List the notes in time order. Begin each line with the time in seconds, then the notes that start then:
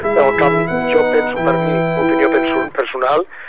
0.00 G#3 E4 G#4 E5
0.35 E3
0.67 B3 B4 F#5
1.00 D#4
1.35 E3 E4 G5
1.99 E4